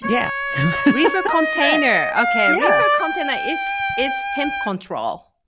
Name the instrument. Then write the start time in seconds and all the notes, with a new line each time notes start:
trumpet
0.02 C#5
1.28 D#5
2.15 F5
2.60 D5
2.99 G5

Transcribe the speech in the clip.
Yeah. Reefer container. Okay, Yeah. reefer container is is temp control.